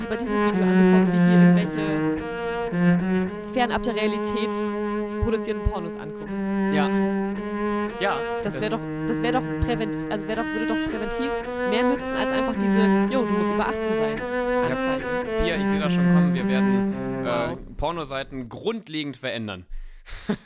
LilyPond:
\new Staff \with { instrumentName = "cello" } { \time 4/4 \tempo 4 = 110 ais8 gis8 fis4 f4 dis4 | ais4 f8 fis8 gis2~ | gis2.~ gis8 g8~ | g4. gis4 ais4 dis8~ |
dis2. dis'4 | ais4 b4 c'4 g4 | gis4 a4 b4 c'8 b8 | a8 g8 f4 g4 c4 | }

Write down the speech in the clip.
lieber dieses Video an, bevor du dir hier irgendwelche fernab der Realität produzierten Pornos anguckst. ja. Ja. Das wäre doch, das wäre doch präventiv, also wäre doch, würde doch präventiv mehr nützen als einfach diese, yo, du musst über 18 sein, Ja. Anzeige. Pia, ich sehe das schon kommen. Wir werden äh, Wow. Pornoseiten grundlegend verändern.